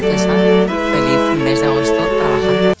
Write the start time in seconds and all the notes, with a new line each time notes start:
0.00 F#3 A3 A4 D5
0.67 G#3 E4 B4 E5
1.37 A3 A4 C#5
2.07 G#3 F#4
2.41 F#3 D5